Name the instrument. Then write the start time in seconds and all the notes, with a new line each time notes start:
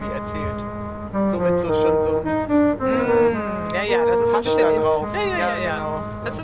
bassoon
0.00 G#3
1.12 G3
1.37 F3
1.66 D#3
2.24 D#4
2.47 D4
2.79 C4
3.06 A#3
3.32 G#3
3.87 A#3
4.43 D#3
5.00 G#3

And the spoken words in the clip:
wie erzählt. Somit so schon so einem äh, Mm, ja, ja, das ist so ein Hasch bisschen da drauf. Ja, ja, ja, Ja, ja. genau. Das, So.